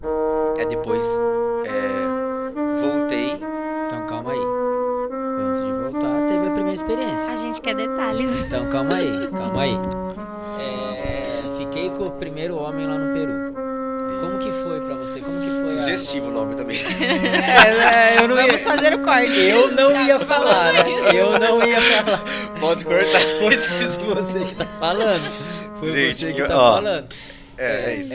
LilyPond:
\new Staff \with { instrumentName = "bassoon" } { \time 4/4 \tempo 4 = 71 dis4 ais4 c'4 d'4 | dis'4 b4 c'4 d'4 | dis'4 c'4 cis'4 fis4 | gis4 cis2 cis'4 |
c'2 cis'4 cis4 | fis4 gis4 cis'2 | b4 ais4 gis4 dis4 | f8 fis8 gis2 cis4 | }